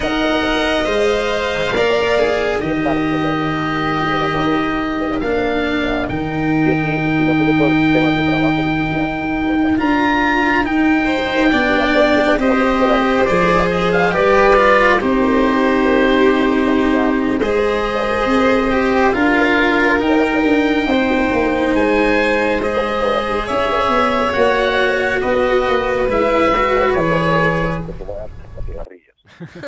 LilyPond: <<
  \new Staff \with { instrumentName = "oboe" } { \time 4/4 \tempo 4 = 69 fis''4 f''2 dis''4~ | dis''2 f''4 g''4~ | g''2.~ g''16 ais''8.~ | ais''16 g''2 dis''4 d''8 dis''16 |
f''16 d''4 c''2~ c''8. | dis''2 f''4 g''4~ | g''4 gis''4 dis''4 e''4 | fis''4 dis''4 e''4 cis''4 | }
  \new Staff \with { instrumentName = "violin" } { \time 4/4 dis''2 d''4 ais'4~ | ais'1~ | ais'1~ | ais'8. c''8 d''4 c''4.~ c''16~ |
c''16 b'4 g'2~ g'8. | c''2 ais'2 | c''2. cis''4~ | cis''4 b'2. | }
  \new Staff \with { instrumentName = "cello" } { \time 4/4 ais'4 c''4 ais'8 gis'8 g'4~ | g'2 d'4 dis'4~ | dis'2.~ dis'16 f'8.~ | f'16 dis'4 d'4 g'4 gis'8.~ |
gis'16 g'8 f'8 dis'2~ dis'8. | gis'4. g'8 f'4 dis'4~ | dis'2 gis'2 | fis'2 e'8 fis'8 gis'4 | }
  \new Staff \with { instrumentName = "tuba" } { \time 4/4 dis'4 gis4 ais4 dis4~ | dis4 dis'4 ais4 dis4~ | dis2~ dis16 dis'4 d'8.~ | d'16 dis'4 b4 c'4 f8.~ |
f16 g4 c'2~ c'8. | gis4 c'4 d'4 dis'8 d'8 | c'8 ais8 gis2 cis'8 b8 | ais4 b8 ais8 gis4 e4 | }
>>